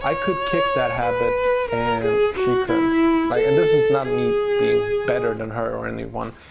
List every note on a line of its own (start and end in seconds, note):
0.00 1.00 C#5
1.01 1.68 B4
1.68 2.01 A#4
2.01 2.34 G#4
2.36 2.68 F#4
2.68 3.34 E4
3.34 4.00 A4
4.04 5.37 G#4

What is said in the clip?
I could kick that habit and she couldn't. Like, and this is not me being better than her or anyone.